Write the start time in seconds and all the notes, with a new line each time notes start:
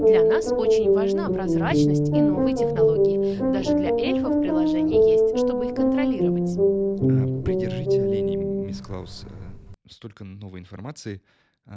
0.00 A3
0.46 B3
0.63 A3
0.83 G3
1.26 F#3
1.45 E3
1.70 D3
2.12 D4
2.36 C4
2.56 A#3
2.76 A3
2.95 G3
3.40 C4
3.65 D4
3.85 A#3
4.04 C4
4.25 D4
4.47 D#4
4.91 A3
5.33 B3
5.76 C4
6.17 F3
6.57 G3
7.00 C3
7.45 F#3
7.85 G3